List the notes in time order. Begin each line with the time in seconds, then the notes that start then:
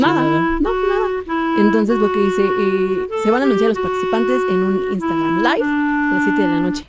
0.00 E4
0.61 F#4
1.26 E4
1.86 F#4
3.08 A4
3.41 G4
3.72 F#4
4.97 E4
5.57 D4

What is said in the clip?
nada. nada. No, nada. Entonces veo que dice, eh, se van a anunciar los participantes en un Instagram Live a las 7 de la noche.